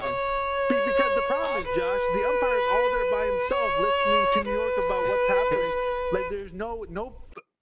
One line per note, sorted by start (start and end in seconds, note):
0.00 1.64 C#5
1.64 3.50 B4
3.50 4.44 C#5
4.44 6.32 B4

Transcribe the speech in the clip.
fighting. Be, because the problem I- is, Josh, the umpire is all there by himself, listening to New York about what's happening. Like, there's no no.